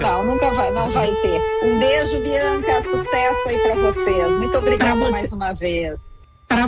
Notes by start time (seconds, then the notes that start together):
0.00 B4
0.86 A4
2.39 G4
2.62 A4
2.85 F#4
3.05 B4
3.52 A4
3.74 G4
3.96 F#4
4.60 G#4
4.80 A#4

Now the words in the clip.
Não, nunca vai, não vai ter. Um beijo, Bianca. Sucesso aí para vocês. Muito obrigada você. mais uma vez. Para